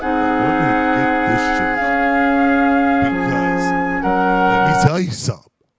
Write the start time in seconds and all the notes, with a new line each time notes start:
0.00 C4 D#4 G#4 F#5
1.75 C#4 F5
3.10 F3 G#5
4.01 F#3 A#4 F#5